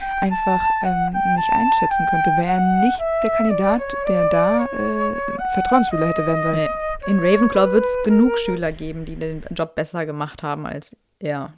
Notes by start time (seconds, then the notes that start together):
0.00 G5
0.29 A5
0.83 F#5
1.13 G5
1.37 A5
1.89 G5
2.44 F#5
2.98 E5
3.50 D5
3.78 C#5
4.04 D5
4.58 C#5
5.38 F#5
5.90 D#5
7.01 C#5
7.53 B4
8.08 A#4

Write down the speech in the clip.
einfach ähm, nicht einschätzen könnte, wäre er nicht der Kandidat, der da äh, Vertrauensschüler hätte werden sollen. Nee. In Ravenclaw wird es genug Schüler geben, die den Job besser gemacht haben als er.